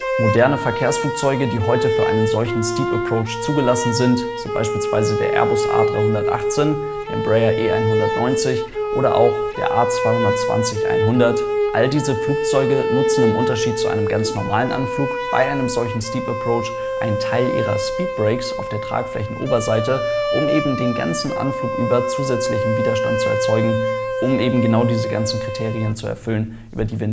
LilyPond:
\new Staff \with { instrumentName = "violin" } { \time 4/4 \tempo 4 = 74 c''8 ais'4. a'4 f'4 | ais'4. gis'2~ gis'8~ | gis'8. a'2 gis'4 b'16~ | b'4~ b'16 a'8 gis'4 a'4~ a'16~ |
a'4.~ a'16 b'2 c''16~ | c''1 | d''2~ d''16 c''4.~ c''16~ | c''1 | }